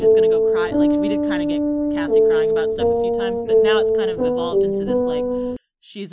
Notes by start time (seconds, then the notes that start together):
0.00 A3
0.71 D4
2.08 A3
2.78 A#3
3.47 A3
4.17 B3
4.51 G3
4.86 B3